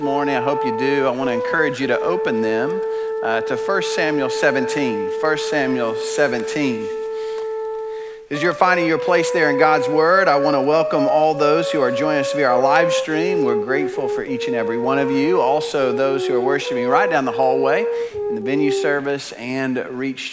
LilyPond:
\new Staff \with { instrumentName = "horn" } { \time 4/4 \tempo 4 = 101 a'2 b'4 a'4~ | a'1~ | a'1~ | a'2 d''8 c''8 b'4~ |
b'4 cis''4 dis''4 cis''4~ | cis''4 c''4 gis'4 fis'8 gis'8 | ais'2~ ais'8 gis'8 fis'4 | b'4 ais'4. gis'8 g'4 | }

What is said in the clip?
morning, I hope you do. I want to encourage you to open them uh, to 1 Samuel 17. 1 Samuel 17. As you're finding your place there in God's Word, I want to welcome all those who are joining us via our live stream. We're grateful for each and every one of you. Also, those who are worshiping right down the hallway in the venue service and Reach